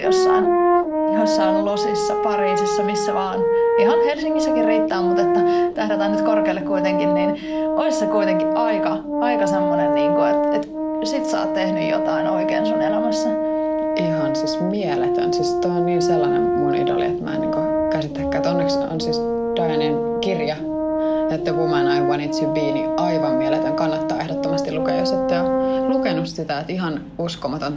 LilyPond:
\new Staff \with { instrumentName = "horn" } { \time 4/4 \tempo 4 = 73 fis'8 f'8 dis'4 gis'2 | ais'4 dis'4 f'4 dis'4 | d'4 dis'2 d'4~ | d'4 dis'2.~ |
dis'2 f'2~ | f'4 dis'4 cis'4 ais4~ | ais4 dis'4 f'4 dis'4~ | dis'4. cis'8 c'2 | }